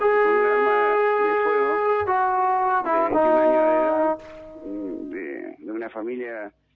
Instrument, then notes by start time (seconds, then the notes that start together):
trombone
0.00 G#4
2.06 F#4
2.84 E4
3.13 D#4